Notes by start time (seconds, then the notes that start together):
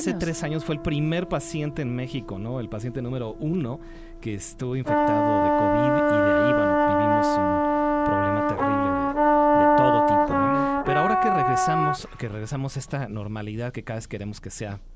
0.00 E4
4.86 D4
8.59 C#4
9.15 D4
10.28 C#4
10.85 F#4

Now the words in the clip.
Hace tres años fue el primer paciente en México, ¿no? El paciente número uno que estuvo infectado de COVID y de ahí, bueno, vivimos un, problema terrible de, de todo tipo, ¿no? Pero ahora que regresamos, que regresamos a esta normalidad que cada vez queremos que sea